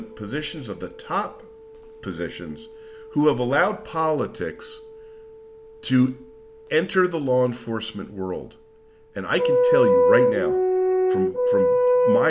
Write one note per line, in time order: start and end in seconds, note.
0.00 9.34 A4
9.36 10.34 B4
10.34 11.32 F#4
11.34 12.29 B4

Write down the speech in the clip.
positions of the top positions who have allowed politics to enter the law enforcement world. And I can tell you right now, from from my